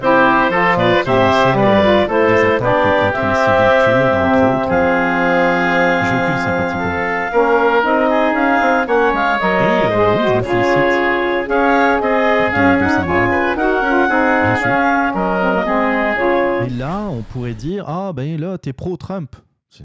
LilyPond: <<
  \new Staff \with { instrumentName = "clarinet" } { \time 4/4 \tempo 4 = 115 c''4. d''8 e''4 d''4 | c''4 d''4 e''2~ | e''4 f''2.~ | f''2. dis''4 |
f''4 fis''8 f''8 dis''2 | cis''2 f''4 dis''4 | f''8 fis''8 gis''4 fis''2 | f''4 dis''2 cis''4 | }
  \new Staff \with { instrumentName = "oboe" } { \time 4/4 g'4 a'8 b'8 c''4 b'4 | a'4 g'2.~ | g'4 gis'2.~ | gis'4 a'4 ais'4. gis'8~ |
gis'4 cis''2 c''4 | gis'2 cis''4 gis'4~ | gis'4 cis''8 b'8 ais'4 gis'4~ | gis'4 ais'4 gis'2 | }
  \new Staff \with { instrumentName = "saxophone" } { \time 4/4 e'4 f'4 g'4. f'8 | e'4 d'4 c'2~ | c'1~ | c'2 cis'4 dis'4~ |
dis'4 cis'4 ais'4 gis'8 fis'8 | f'2 gis'2 | cis'8 dis'8 f'4 fis'8 f'8 dis'4 | cis'4. c'16 ais16 c'4 f'4 | }
  \new Staff \with { instrumentName = "bassoon" } { \time 4/4 c'4 f4 c4 g4 | a4 b4 c'2 | c4 f2.~ | f2 ais4 c'4 |
cis'8 c'8 ais8 gis8 fis4 gis4 | cis2 cis'4 c'4 | cis'4 cis4 dis'8 cis'8 c'4 | cis'4 fis4 gis4 cis4 | }
>>